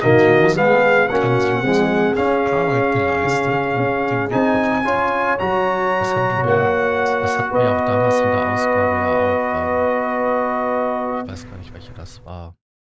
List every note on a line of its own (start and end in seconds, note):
0.00 0.55 D#3
0.00 0.55 A#3
0.00 0.55 F#4
0.00 0.54 D#5
0.55 1.08 G#3
0.55 1.09 B3
0.55 1.09 G#4
0.55 1.08 F5
1.08 1.62 A#3
1.08 1.64 C#4
1.08 1.61 F#4
1.08 2.15 F#5
1.61 2.15 G#3
1.61 2.16 C4
1.61 4.83 G#4
2.15 4.29 C#4
2.15 3.23 C#4
2.15 4.30 F5
3.23 3.77 C#3
3.77 4.30 C#4
4.30 4.84 C4
4.30 4.83 D#4
4.30 5.38 G#5
4.83 5.38 C#4
4.83 5.38 F4
4.83 7.50 C#5
5.38 6.43 F#3
5.38 11.28 F#4
5.38 6.46 A#5
6.43 7.50 A#3
6.43 7.54 F#5
7.50 11.26 B3
7.50 11.25 B4
7.50 11.29 D#5